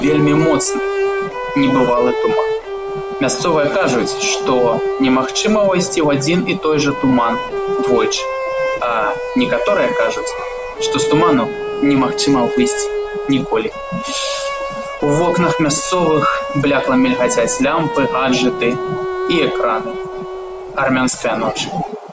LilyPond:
\new Staff \with { instrumentName = "violin" } { \time 4/4 \tempo 4 = 92 fis'4 g'4 b'4 a'4 | g'1~ | g'2~ g'8 b'4 g'8~ | g'8 c''4 b'2~ b'8~ |
b'8 a'4 gis'2~ gis'8~ | gis'4 cis''2 b'4 | cis''4. b'4. ais'4 | fis'1 | }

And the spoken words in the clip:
вельмі моцны небывалы туман. Мясцовыя кажуць што немагчыма ўвайсці ў адзін і той жа туман двойчы. А некаторыя кажуць што з туману немагчыма выйсці ніколі. У вокнах мясцовых блякла мільгацяць лямпы гаджеты і экраны. Армянская ноч.